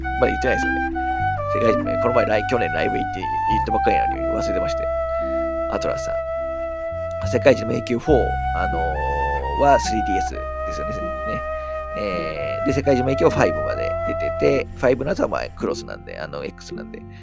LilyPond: \new Staff \with { instrumentName = "flute" } { \time 4/4 \tempo 4 = 131 fis''4 g''4 fis''4 d''4 | e''4 fis''2 a''4 | g''4 e''2.~ | e''1~ |
e''4. fis''2 a''8~ | a''8 ais''4 fis''4 dis''4.~ | dis''2. e''4 | fis''8 e''8 dis''4 e''2 | }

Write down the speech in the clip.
まだ言ってないですよね。世界人のこの前来、去年ライブ行って言ったばっかりなのに忘れてましたよ。アトラスさん。世界一の迷宮4、あのーは 3DS ですよね。ね えー、で、世界中も影響5まで出てて、5の後はまあクロスなんで、あの X なんで、